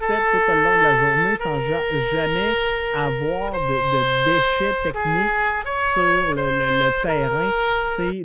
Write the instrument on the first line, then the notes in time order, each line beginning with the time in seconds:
oboe
0.00 A4
1.39 A#4
3.52 C5
4.94 G#4
5.64 C#5
6.36 C5
7.07 A#4